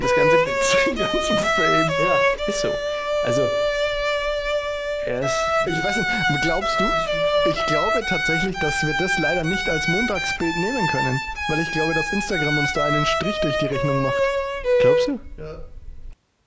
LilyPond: \new Staff \with { instrumentName = "violin" } { \time 4/4 \tempo 4 = 127 b'4 cis''4 dis''4 e''4 | cis''4 d''2.~ | d''2. e''4 | fis''2 e''4 d''4 |
e''4 fis''4 g''2 | fis''4. g''8 a''2 | gis''2 fis''4 e''4 | dis''4 cis''2 b'4 | }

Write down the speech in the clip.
das ganze Blitz. Den ganzen Fame. Ja, ist so. Also, er ist, Ich weiß nicht, glaubst du? Ich glaube tatsächlich, dass wir das leider nicht als Montagsbild nehmen können, weil ich glaube, dass Instagram uns da einen Strich durch die Rechnung macht. glaubst du? Ja.